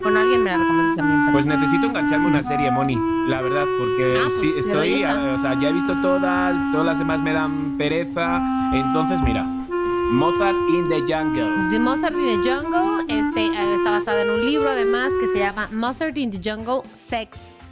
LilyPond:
\new Staff \with { instrumentName = "clarinet" } { \time 4/4 \tempo 4 = 124 fis'4 e'4 d'4 cis'4 | d'4 b4 e'4 fis'4~ | fis'2 cis'2~ | cis'1~ |
cis'4 c'2. | f'2. dis'4~ | dis'4 f'4 e'4 d'8 e'8 | f'4 ais'4 a'8 g'8 fis'4 | }